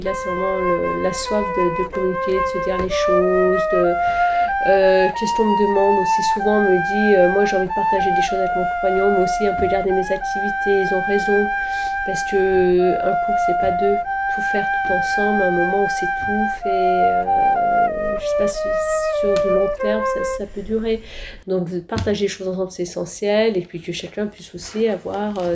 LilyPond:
\new Staff \with { instrumentName = "flute" } { \time 4/4 \tempo 4 = 94 c''2 b'4 c''4~ | c''8 d''8 dis''4 f''4 g''8 gis''8 | ais''4 a''4 g''2 | a''8 g''8 f''2~ f''8 g''16 gis''16 |
g''1 | f''2 g''2~ | g''2 f''4 g''8 f''8 | dis''8 d''8 dis''4 d''4 c''4 | }